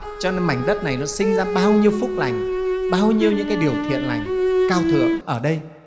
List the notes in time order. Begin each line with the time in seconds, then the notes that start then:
0.02 G#4
1.19 A4
1.42 G#4
1.90 F#4
3.20 E4
3.30 D4
4.25 F#4
4.72 E4